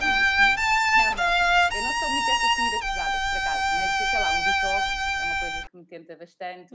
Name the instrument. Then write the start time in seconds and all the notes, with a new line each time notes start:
violin
0.00 G5
0.56 A5
1.17 F5
1.70 A#5
2.81 G5